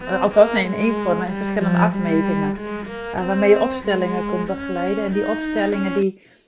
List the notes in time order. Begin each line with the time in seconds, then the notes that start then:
0.00 C4
0.31 A#3
0.63 G#3
1.28 G3
1.60 F3
1.91 G3
2.56 G#3
2.85 A#3
3.19 C4
3.83 G#3
4.47 C#4
5.12 D#4
5.72 C#4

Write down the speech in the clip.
althans, nee, in één vorm in verschillende afmetingen. waarmee je opstellingen kunt begeleiden. En die opstellingen die